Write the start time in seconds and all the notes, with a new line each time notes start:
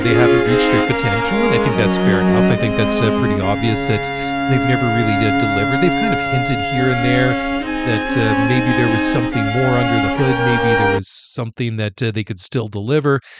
0.00 C#4 F4 F5
0.07 G#4
0.45 C4 D#4
0.87 A#3 C#4 A#4
1.31 G#3
1.72 F#3 D#5
2.55 G#3 C4 G#4
3.41 C#3 C#4 F5
6.78 C#4
7.61 C4 D#4 G#5
8.07 C#4
8.49 D#4
9.31 C#4 F5
10.15 A#3 A#4 G5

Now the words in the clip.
They haven't reached their potential. And I think that's fair enough. I think that's pretty obvious that they've never really delivered. They've kind of hinted here and there that uh, maybe there was something more under the hood. Maybe there was something that uh, they could still deliver,